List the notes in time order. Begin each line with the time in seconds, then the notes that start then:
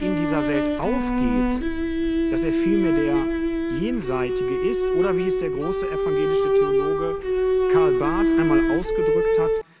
0.00 D4
0.84 B3
1.61 E4
4.02 F#4
5.60 G4
7.22 F#4
8.02 E4
8.84 A4